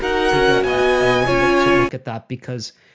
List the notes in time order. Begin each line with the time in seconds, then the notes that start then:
0.00 D#4 F#4 A#4 F#5
0.34 C#4
0.63 B3 D#5 G#5
1.26 C#4 F4 C#5